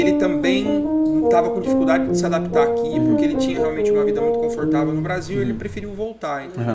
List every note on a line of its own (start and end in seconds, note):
0.00 0.42 D4
0.42 0.63 C4
0.65 0.84 D4
0.84 1.22 D#4
1.22 1.64 A#3
1.65 2.07 C4
2.07 2.49 F3
2.52 2.92 A#3
2.92 3.11 D#4
3.11 3.32 D4
3.33 3.54 C4
3.56 3.76 A#3
3.76 4.16 G#3
4.16 4.58 A#3
4.59 5.01 D#3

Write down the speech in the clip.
Ele também estava com dificuldade de se adaptar aqui, porque ele tinha realmente uma vida muito confortável no Brasil e ele preferiu voltar, entendeu?